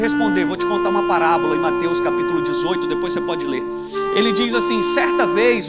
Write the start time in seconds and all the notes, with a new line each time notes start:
0.00 D4
0.55 F4
3.92 G4
4.49 F4